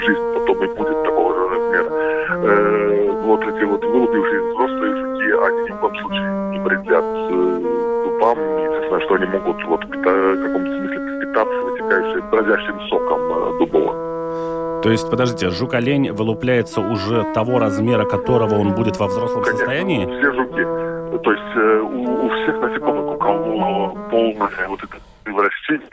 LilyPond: \new Staff \with { instrumentName = "bassoon" } { \time 4/4 \tempo 4 = 79 ais4 dis4 ais8 dis8 f4 | a4 ais4 c'4 ais8 gis8 | g4 a4 ais4 dis4 | gis4 cis'2 b8 a8 |
gis4 b4 e2~ | e2 e'8 dis'8 cis'8 b8 | a8 fis8 b4 b,4 e4 | gis4 a4 d8 e8 fis8 gis8 | }